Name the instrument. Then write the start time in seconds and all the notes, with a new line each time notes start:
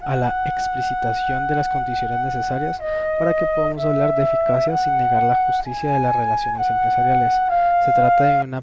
flute
0.00 F#5
2.79 D#5
3.76 E5
4.68 F#5
5.65 G#5
6.57 F#5
7.49 F5